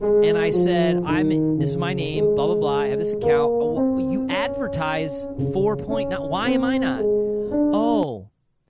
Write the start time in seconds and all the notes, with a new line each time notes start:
0.00 G#3
0.52 F3
1.07 D#3
1.57 C#3
2.15 G#3
3.22 A#3
3.75 C4
4.28 C#4
5.38 C#3
5.88 C#4
6.45 C4
6.96 G#3
7.50 D4